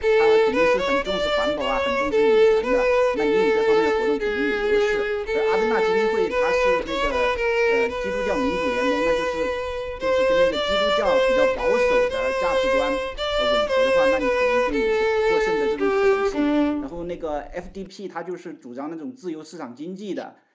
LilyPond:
\new Staff \with { instrumentName = "violin" } { \time 4/4 \tempo 4 = 114 a'4 b'8 cis''8 d''4 cis''4 | a'4 b'4 a'2 | gis'2 a'2 | b'4 cis''8 b'8 ais'4 b'4~ |
b'2. c''4 | d''4 c''4 b'4 c''4~ | c''4 d''4 c''4 b'4 | a'2 g'4 d'4 | }